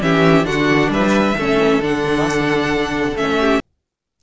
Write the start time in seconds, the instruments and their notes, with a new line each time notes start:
0.00 cello E3, viola C#4, violin G4 E5
0.43 cello D3, viola D4, violin F#4 F#5
0.88 cello G3, violin B4 E5
1.37 cello A3, viola C#4, violin A4
1.79 cello D3, viola D4, violin F#5
3.15 cello A3, viola C#4, violin E5
3.39 violin G4